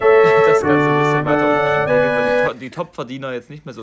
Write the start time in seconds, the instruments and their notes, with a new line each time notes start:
0.00 tuba A3, trombone A4, horn C#5, trumpet E5
0.62 tuba D3, trombone F#4, horn A4, trumpet D5
1.24 tuba D4, trombone A4, horn D5, trumpet F#5
1.55 tuba C#4
1.86 tuba B3, trombone B4, trumpet G#5